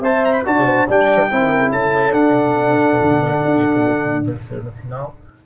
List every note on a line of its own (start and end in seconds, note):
0.00 0.43 C4
0.00 0.45 C5
0.00 0.43 E5
0.00 0.24 A5
0.24 0.32 A#5
0.32 0.43 B5
0.45 0.88 D4
0.45 0.87 F#4
0.45 0.66 D5
0.45 0.89 A5
0.66 0.87 C5
0.87 1.31 G3
0.87 1.30 D4
0.87 1.30 D5
0.87 1.71 G5
1.30 1.71 C4
1.30 2.11 E4
1.30 1.48 C5
1.48 1.70 A#4
1.71 2.12 C#4
1.71 4.26 A4
1.71 2.13 A5
2.11 4.24 D4
2.11 2.98 D4
2.11 4.26 F#5
3.01 3.44 D3
3.45 4.30 D4